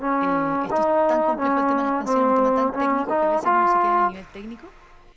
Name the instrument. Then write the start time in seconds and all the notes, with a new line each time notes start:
trombone
0.00 C#4
0.71 D#4
1.37 C#4
2.04 C4
2.73 C#4
3.09 D#4
3.44 F4